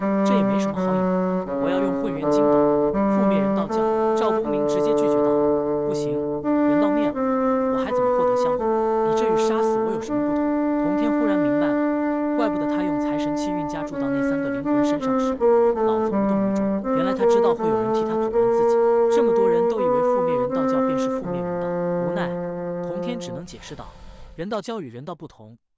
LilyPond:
\new Staff \with { instrumentName = "bassoon" } { \time 4/4 \tempo 4 = 82 g4 fis4 cis4 d4 | g4 a4 d2~ | d8. d'4 c'4 b4 a16~ | a4.~ a16 d'2~ d'16~ |
d'2. cis'4 | d'8 c'8 ais8 a8 g4 c'8 ais8 | a4 ais2 b4 | c'4 f2. | }